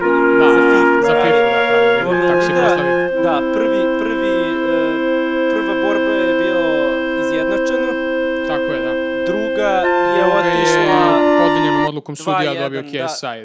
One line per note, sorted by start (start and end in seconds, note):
0.00 2.05 A#3
0.00 1.05 C#4
0.00 1.02 F4
0.00 1.03 A#4
1.02 2.06 A#4
1.02 2.05 C#5
1.02 2.06 F5
2.05 3.09 F3
2.05 3.09 F4
2.05 10.86 C5
2.05 3.10 G#5
3.09 9.81 C4
3.09 9.81 E4
3.09 9.83 G5
9.81 11.87 F4
9.81 10.85 F4
9.81 10.86 A5
10.85 11.87 D4
10.85 11.87 D5
10.85 11.87 A#5